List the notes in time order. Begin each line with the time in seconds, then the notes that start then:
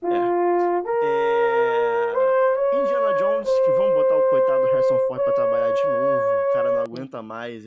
0.02 F4
0.85 A#4
2.14 C5
2.56 C#5
3.44 C5
5.15 C#5